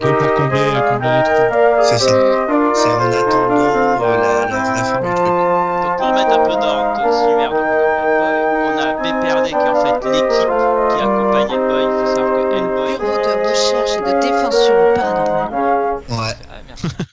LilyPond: <<
  \new Staff \with { instrumentName = "flute" } { \time 4/4 \tempo 4 = 120 dis''4. f''8 g''4 f''4 | dis''4 d''4 c''4 f''4 | g''2 a''2 | g''4 f''2 g''4~ |
g''2 gis''4 g''8 f''8 | dis''4 f''8 dis''8 d''4 c''4~ | c''2 dis''2 | f''4 fis''2 f''4 | }
  \new Staff \with { instrumentName = "horn" } { \time 4/4 ais'4 c''8 d''8 dis''4 d''4 | c''4 ais'4 a'2 | d''4 c''2.~ | c''2 ais'2~ |
ais'2 c''4 d''4 | c''2 ais'4 g'4~ | g'2 c''2 | cis''2 c''4 gis'4 | }
  \new Staff \with { instrumentName = "trombone" } { \time 4/4 g'4 gis'4 ais'4. gis'8 | g'4 f'2.~ | f'4 e'4 f'2 | dis'2 d'4 dis'4~ |
dis'2. d'4 | g'4 f'2 dis'4~ | dis'2 gis'2~ | gis'4 ais'4 dis'4 cis'4 | }
  \new Staff \with { instrumentName = "bassoon" } { \time 4/4 dis'4 gis4 dis4 ais4 | c'4 d'8 dis'8 f'8 dis'8 d'8 c'8 | ais4 c'4 f2 | c'8 ais8 gis4 ais4 dis4~ |
dis4 dis'4 c'4 b4 | c'8 ais8 a4 g4 c'4~ | c'2 gis2 | cis'4 ais4 gis4 cis4 | }
>>